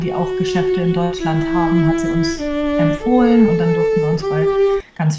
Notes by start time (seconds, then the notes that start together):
0.01 F#4
1.20 E4
2.38 D4
2.99 A4
4.20 G4